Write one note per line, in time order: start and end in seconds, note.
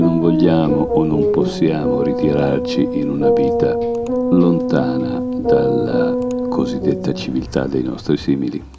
0.00 0.21 E4
0.21 0.43 D#4
0.43 0.66 C#4
0.68 0.88 B3
0.88 1.11 A#3
1.12 1.35 G#3
1.38 1.81 F#3
1.81 3.18 B3
3.20 4.07 A#3
4.07 5.43 B3
5.44 5.90 A#3
5.91 6.81 B3
6.81 7.26 F#3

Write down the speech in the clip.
non vogliamo o non possiamo ritirarci in una vita lontana dalla cosiddetta civiltà dei nostri simili.